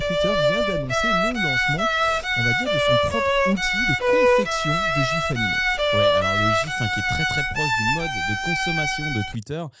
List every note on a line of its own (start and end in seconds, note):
0.00 0.87 D5
0.89 1.34 E5
1.34 1.78 F#5
1.78 2.22 E5
2.22 2.65 F#5
2.65 3.09 D5
3.10 3.54 C#5
3.57 4.00 F#5
4.00 4.44 B4
4.45 5.34 E5
5.35 5.78 F#5
5.78 6.21 D5
6.21 6.66 E5
6.67 7.54 F#5
7.54 7.99 A5
7.99 9.32 G5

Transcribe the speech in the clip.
Twitter vient d'annoncer le lancement, on va dire, de son propre outil de confection de gifs animés. Ouais, alors le GIF hein, qui est très très proche du mode de consommation de Twitter.